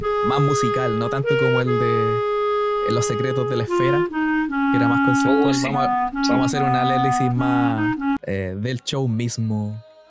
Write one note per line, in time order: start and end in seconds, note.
0.01 1.23 G#4
1.23 1.64 A#4
1.64 3.67 G#4
3.67 4.08 F4
4.09 4.48 D#4
4.48 5.69 C#4
5.69 6.10 B3
6.11 6.51 C#4
6.51 7.33 B3
7.35 7.74 C#4
7.74 7.94 D#4
7.97 8.17 C#4